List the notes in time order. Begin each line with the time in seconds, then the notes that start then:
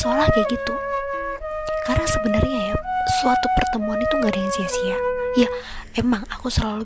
0.00 D#5
0.44 C#5
1.40 D#5
2.81 F#5
3.78 D#5
4.23 C#5
4.69 B4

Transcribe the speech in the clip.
seolah kayak gitu. Karena sebenarnya ya suatu pertemuan itu gak ada yang sia-sia. Ya emang aku selalu